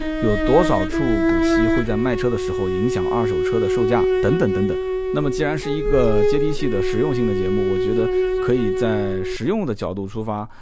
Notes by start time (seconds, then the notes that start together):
0.00 D#4
0.91 E4
1.86 F#4
5.62 G#4
6.58 F#4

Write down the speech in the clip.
有多少处补漆会在卖车的时候影响二手车的售价？等等等等。那么既然是一个接地气的实用性的节目，我觉得可以在实用的角度出发